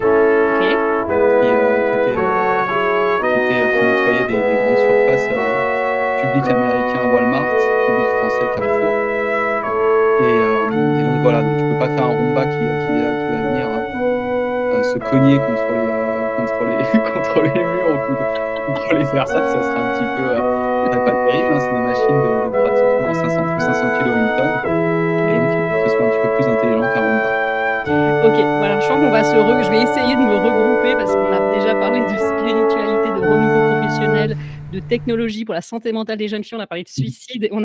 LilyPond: <<
  \new Staff \with { instrumentName = "trumpet" } { \time 4/4 \tempo 4 = 56 a'4 b'4 cis''4 dis''4 | e''2 dis''2 | e''4 cis''4 fis''2~ | fis''2 e''2~ |
e''2 fis''4 dis''4~ | dis''4 e''4 fis''4 e''4~ | e''4 g''4 fis''2~ | fis''4 e''2 fis''4 | }
  \new Staff \with { instrumentName = "horn" } { \time 4/4 e'2 a'8 gis'8 fis'4 | gis'4 cis''4 b'2~ | b'4 a'2.~ | a'4 b'4 cis''2~ |
cis''2. b'4~ | b'2 a'4 gis'4 | cis''2 a'2 | b'2 a'2 | }
  \new Staff \with { instrumentName = "trombone" } { \time 4/4 cis'4 b4 fis'8 e'8 dis'8 cis'8 | b4 fis'2. | e'2 d'2~ | d'2 e'2~ |
e'2 cis'4 fis'4~ | fis'4 b8 e'4 dis'8 e'4~ | e'2 d'2~ | d'2 cis'4 a4 | }
  \new Staff \with { instrumentName = "tuba" } { \time 4/4 a4 gis4 fis4 b8 ais8 | gis4 ais4 b4 a4 | gis4 a4 d2 | d'8 cis'8 b4 a2~ |
a2 ais4 b4~ | b8 a8 gis8 e8 b4 e4 | a2 d4 d'8 cis'8 | b8 a8 g4 a4 d4 | }
>>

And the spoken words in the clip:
Ok. Qui, euh, qui était, euh, qui, était qui nettoyait des, des grandes surfaces. Alors, hein, public américain Walmart, public français Carrefour. Euh, et, donc voilà, donc tu peux pas faire un Roomba qui, euh, qui, va, qui va venir euh, se cogner contre les, contre les, contre les murs ou contre, les personnes, ça serait un petit peu pas terrible. Hein. C'est des machines de, pratiquement 500, entre 500 kg et une tonne. Et donc, il faut que ce soit un petit peu plus intelligent qu'un Roomba. Ok, alors je sens qu'on va se. Je vais essayer de me regrouper parce qu'on a déjà parlé de spiritualité, de renouveau professionnel, de technologie pour la santé mentale des jeunes filles, on a parlé de suicide, on